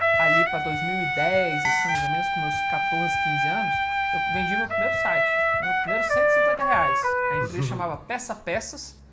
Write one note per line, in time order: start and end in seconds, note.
0.00 0.46 E5
0.46 1.87 F#5
1.88 4.69 G5
4.69 5.62 E5
5.62 5.86 F#5
5.87 6.09 E5
6.09 6.56 D5
6.59 7.03 C#5
7.03 7.50 B4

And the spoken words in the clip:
ali para 2010, assim, mais ou menos com meus 14, 15 anos, eu vendi meu primeiro site, meu primeiro 150 reais. A empresa chamava Peça Peças